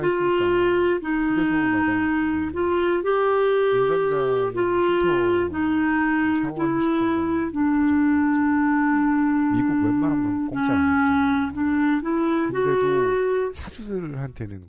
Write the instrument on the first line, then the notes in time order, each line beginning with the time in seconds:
clarinet
0.00 F4
1.00 D#4
2.53 F4
3.02 G4
4.53 F4
5.50 D#4
6.56 E4
7.51 D4
10.51 C#4
11.52 D4
12.02 E4
12.52 F#4